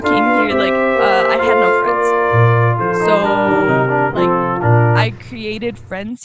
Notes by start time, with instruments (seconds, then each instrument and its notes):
0.00 tuba D4, trombone F4, horn A4, trumpet F5
0.25 horn B4
0.46 tuba C4, trombone G4, horn C5, trumpet E5
0.95 tuba A#3
1.38 tuba A3, trombone F4, trumpet F5
1.83 tuba A#3, horn A#4, trumpet D5
2.31 tuba A#2
2.76 tuba F3, horn A4, trumpet C5
2.99 trombone D#4
3.20 tuba G3, trombone D4, horn G4, trumpet A#4
3.47 tuba D#3
3.66 tuba C3, trombone D#4
3.88 trombone D4
4.13 tuba F3, trombone C4, horn F4, trumpet A4
4.61 tuba A#2, trombone D4, trumpet A#4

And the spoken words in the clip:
came here, like uh I had no friends. So like I created friends